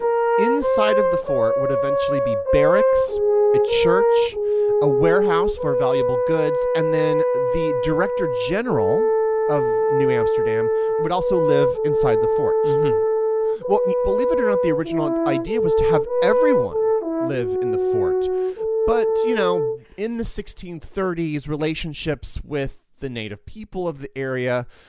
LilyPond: \new Staff \with { instrumentName = "horn" } { \time 4/4 \tempo 4 = 97 ais'4 c''4 cis''2 | c''4 gis'4 ais'4 gis'4~ | gis'4 b'2.~ | b'2 a'2~ |
a'2 b'4 a'4~ | a'2 b'2 | e'4 a'4 b'4 a'8 e'8 | fis'2 a'2 | }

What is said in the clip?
Inside of the fort would eventually be barracks, a church, a warehouse for valuable goods, and then the director general of New Amsterdam would also live inside the fort. Mm-hmm. Well, believe it or not, the original idea was to have everyone live in the fort. But, you know, in the 1630s, relationships with the native people of the area